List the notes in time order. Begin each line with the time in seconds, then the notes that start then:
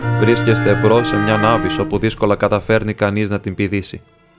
0.00 A#2 D4 A#4 F5
0.46 G#4
0.94 D#3 D#4 G4 D#5